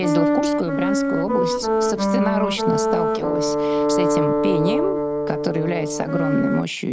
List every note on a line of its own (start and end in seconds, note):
0.00 0.63 D4
0.65 1.26 C#4
1.26 1.58 B3
1.62 1.93 A3
1.97 2.56 G3
2.56 3.19 A3
3.20 6.04 D3
6.05 6.63 C#4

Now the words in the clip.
ездила в Курскую и Брянскую область, собственноручно сталкивалась с этим пением, которое является огромной мощью